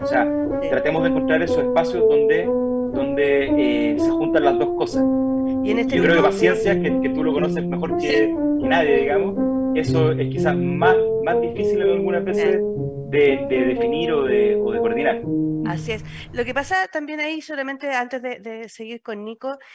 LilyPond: \new Staff \with { instrumentName = "tuba" } { \time 4/4 \tempo 4 = 122 d'4 cis'4 c'4 b4 | a4 b4 cis'4 d'4 | e'4 f'4 c'2 | f8 g8 a8 f8 c'4 f4 |
f'8 e'8 d'8 c'8 ais8 g8 c'4 | c4 f4 a4 ais8 gis8 | g4 gis4 cis4 cis'8 c'8 | ais4 gis4 ais4 dis4 | }